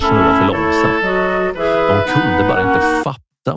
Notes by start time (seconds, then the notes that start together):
0.00 A2 C#4 E4 A4
0.50 A3 E4 A4 C#5
1.01 F#3 F#4 D#5
1.54 E3 G#4 B4 E5
2.04 B3 D#4 F#5
2.54 A#3 C#4 F#4
2.78 D#4